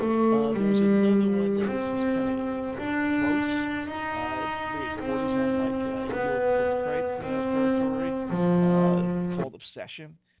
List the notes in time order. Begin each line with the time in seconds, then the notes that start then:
0.00 A3
0.54 G3
1.66 C4
2.78 D4
3.87 D#4
4.99 C4
6.11 B3
7.22 C4
8.30 F3